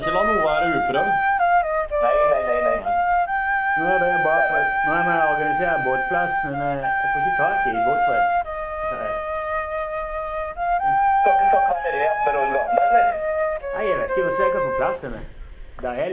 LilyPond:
\new Staff \with { instrumentName = "flute" } { \time 4/4 \tempo 4 = 128 dis''4 f''4 g''4 f''8 dis''8 | d''4 dis''4 f''4 g''4~ | g''1~ | g''2 f''8 g''4.~ |
g''8 f''4. dis''2~ | dis''2~ dis''8 f''8 g''4~ | g''4 gis''2 f''4 | dis''4 cis''4 c''2 | }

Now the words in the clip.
ikke la noe være uprøvd. Nei, nei, nei. nei. Så nå er jeg bare på, nå har jeg organisert båtplass, men eh, jeg får ikke tak i båtforening. Så jeg, Skal ikke skal ikke være nede i Asper Royal Garden der, eller? nei, jeg vet ikke, må se hva jeg får plass henne. Det er